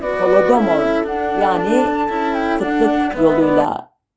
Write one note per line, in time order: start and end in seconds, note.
0.00 0.52 B3
0.00 0.54 F#4
0.00 0.53 B4
0.00 0.52 D5
0.52 1.05 C#4
0.52 1.03 E4
0.52 3.14 A4
0.52 1.04 E5
1.03 2.08 D4
1.03 1.56 F#5
1.56 2.33 A5
2.08 2.60 C#4
2.08 2.59 E4
2.33 2.59 G5
2.59 3.11 D4
2.59 3.13 D4
2.59 3.14 F#5
3.13 3.65 G#3
3.13 3.65 B3
3.13 3.65 B4
3.13 3.40 E5
3.40 3.65 D5